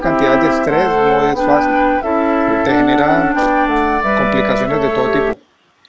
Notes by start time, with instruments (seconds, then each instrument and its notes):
0.00 bassoon C4, clarinet E4, oboe G4, flute E5
0.67 bassoon A3, clarinet A4, oboe C5, flute F#5
1.32 bassoon B3, clarinet D4, oboe B4, flute G5
2.01 bassoon C#4, clarinet E4, oboe A4, flute E5
2.66 bassoon D4, clarinet D4, flute F#5
3.02 bassoon C#4
3.34 bassoon B3, oboe D5, flute G5
3.66 bassoon A3, flute F#5
4.02 bassoon G3, clarinet B4, flute E5
4.67 bassoon A3, clarinet A4, oboe C#5
5.03 clarinet G4